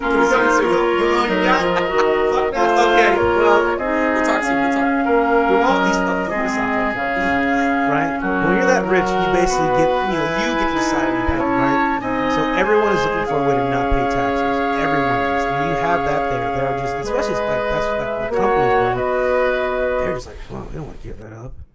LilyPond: <<
  \new Staff \with { instrumentName = "flute" } { \time 4/4 \tempo 4 = 95 ais'8 c''8 cis''4 dis''2 | f''4 cis''4 dis''4 f''4~ | f''4 dis''2 f''4~ | f''4 ais'4 fis''2 |
gis''2 a''4 gis''4~ | gis''4 f''2.~ | f''2. dis''4~ | dis''8 e''8 fis''4 dis''2 | }
  \new Staff \with { instrumentName = "oboe" } { \time 4/4 f'4 ais'2. | c''4 ais'4 gis'2 | ais'2 gis'2~ | gis'4 fis'4 ais'4 b'4~ |
b'2 cis''4 dis''4 | c''4 cis''2.~ | cis''2. b'4~ | b'4 cis''4 b'2 | }
  \new Staff \with { instrumentName = "clarinet" } { \time 4/4 cis'8 dis'8 f'4 dis'8 f'8 fis'4 | f'2 dis'4 cis'4~ | cis'2 c'4 cis'4~ | cis'2 fis'2 |
e'2. dis'4 | gis'1~ | gis'1~ | gis'4 fis'2. | }
  \new Staff \with { instrumentName = "bassoon" } { \time 4/4 ais4. gis8 fis8 f8 dis4 | a4 ais4 c'4 cis'4 | ais4 fis4 gis4 cis4~ | cis4 fis2 b4 |
e'4 dis'4 cis'4 c'4 | gis4 cis'2.~ | cis'2. gis4~ | gis4 ais4 b2 | }
>>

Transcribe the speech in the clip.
Can we see come? you Can we go, can we on your yacht? Fuck no. Okay. Well, We'll talk soon. We'll talk. we won't. He's oh, flipping us off. Okay. right. But when you're that rich, you basically get you know you get to decide when you Yeah. pay them, right? Mm-hmm. So everyone is looking for a way to not pay taxes. Everyone Yeah. is, and when you have that there, they're just especially like that's like with companies, bro. They're just like, well, we don't want to give that up,